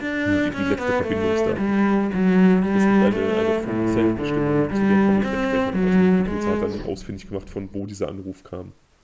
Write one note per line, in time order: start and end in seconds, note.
0.00 0.52 D4
0.52 0.78 C#4
0.78 1.03 B3
1.03 1.55 A3
1.58 2.10 G3
2.13 2.62 F#3
2.62 3.12 G3
3.12 3.64 A3
3.64 4.16 A2
4.17 4.69 D3
4.70 5.22 G3
5.23 5.73 C4
5.73 6.25 F#3
6.26 6.78 G#3